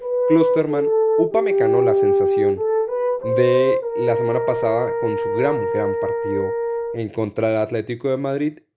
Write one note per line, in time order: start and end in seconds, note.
0.00 0.64 B4
0.67 1.31 A4
1.31 2.56 G4
2.56 2.88 A4
2.88 3.19 B4
3.21 3.82 C5
3.82 7.01 A#4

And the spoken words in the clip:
Klosterman, Upamecano la sensación de la semana pasada con su gran, gran partido en contra del Atlético de Madrid